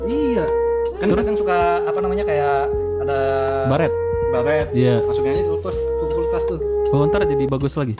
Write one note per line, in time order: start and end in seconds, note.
0.00 0.94 A#4
0.95 3.74 G#4
3.74 4.67 A#4
4.67 5.61 G#4
5.64 6.57 A#4
6.57 7.49 G#4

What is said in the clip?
Iya. Kan Terus? kadang suka apa namanya kayak ada Baret. Baret. Iya. Masukin aja di kulkas, kulkas tuh. Oh, ntar jadi bagus lagi.